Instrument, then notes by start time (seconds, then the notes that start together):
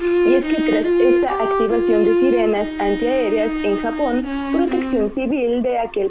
viola
0.00 F4
0.42 D#4
0.83 F4
1.28 G4
1.68 F4
2.56 D#4
4.23 C#4
4.67 C4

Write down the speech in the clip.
Y es que tras esta activación de sirenas antiaéreas en Japón, Protección Civil de aquel